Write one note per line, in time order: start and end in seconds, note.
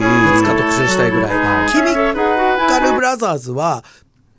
0.00 0.18 C#4
0.00 0.86 E4
0.00 0.41 G#4
0.00 1.27 C#5
0.23 0.42 B3
0.41 0.85 A3
0.41 1.27 A4
0.86 1.29 F#3
0.86 1.07 F#4
1.08 1.28 E4
1.27 1.72 G#3
1.27 1.71 D#4
1.27 1.92 G#4
1.27 1.69 B4
1.72 2.14 C#4
1.72 1.94 C#4
1.72 2.14 E5
1.94 2.15 A4
1.94 2.13 C#5
2.13 2.57 D#4
2.13 2.36 G#4
2.13 2.99 B4
2.13 2.57 F#5
2.36 2.57 F#4
2.57 2.78 E4
2.57 2.79 E4
2.57 2.99 G#5
2.79 2.99 D#4
2.79 2.99 F#4